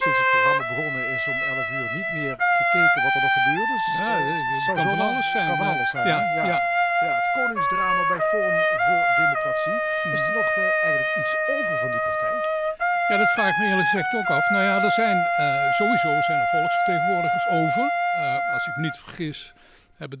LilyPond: \new Staff \with { instrumentName = "trumpet" } { \time 4/4 \tempo 4 = 101 c''4 e''2. | f''4 g''4 a''2 | g''2 f''2~ | f''8. cis''4 dis''4 f''4 dis''16~ |
dis''1~ | dis''4. f''4 gis''4 fis''8 | f''1~ | f''1 | }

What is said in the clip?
sinds het programma begonnen is om 11 uur niet meer gekeken wat er nog gebeurt. Ja, eh, het het kan van alles zijn, Kan van alles zijn. Ja, ja. ja. Ja, het koningsdrama bij Forum voor Democratie. Mhm. Is er nog eh, eigenlijk iets over van die partij? Ja, dat vraag ik me eerlijk gezegd ook af. Nou ja, er zijn eh, sowieso zijn er volksvertegenwoordigers over. Als ik me niet vergis, hebben